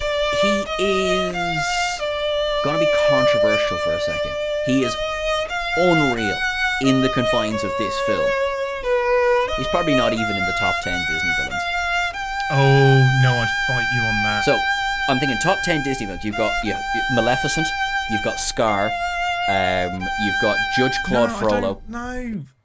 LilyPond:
\new Staff \with { instrumentName = "violin" } { \time 4/4 \tempo 4 = 90 d''4 dis''4 f''4 d''4~ | d''2.~ d''16 dis''8.~ | dis''16 f''4 fis''4 dis''4 cis''8.~ | cis''4~ cis''16 b'4 dis''4 f''8.~ |
f''16 fis''4 f''4 g''4.~ g''16~ | g''1~ | g''8 f''8 g''2. | f''2 g''2 | }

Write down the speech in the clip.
he is gonna be controversial for a second. He is unreal in the confines of this film. He's probably not even in the top ten Disney villains. Oh no, I'd fight you on that. So I'm thinking top ten Disney villains. You've got you, Maleficent. You've got Scar. Um, you've got Judge Claude no, I Frollo. don't- no,